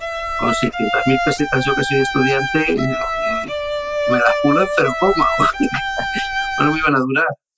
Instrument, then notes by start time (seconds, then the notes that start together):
violin
0.00 E5
0.72 F5
1.37 G5
2.77 E5
3.48 D5
4.83 E5
5.53 G5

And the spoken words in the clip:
con 600.000 pesetas, yo que soy estudiante, me las pulo en cero coma. no me iban a durar.